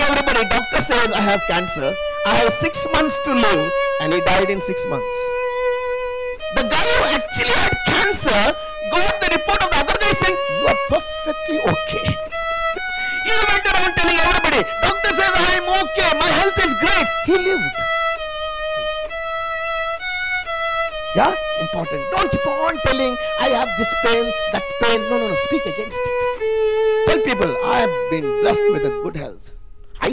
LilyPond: \new Staff \with { instrumentName = "violin" } { \time 4/4 \tempo 4 = 66 fis''4 e''4 d''4 cis''4~ | cis''4 b'2 dis''4 | fis''4 dis''2 cis''4 | dis''4. e''8 fis''4 gis''4 |
e''4 dis''4 e''4 fis''8 e''8 | dis''4 e''4 fis''8 e''8 dis''4 | cis''4 dis''4 e''8 dis''8 cis''4~ | cis''8 b'8 a'4 b'4 gis'4 | }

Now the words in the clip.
everybody, doctor says I have cancer, I have six months to live, and he died in six months. The guy who actually had cancer got the report of the other guy saying, You are perfectly okay. he went around telling everybody, Doctor says I'm okay, my health is great. He lived. Yeah, important. Don't keep on telling, I have this pain, that pain. No, no, no. Speak against it. Tell people, I have been blessed with a good health. I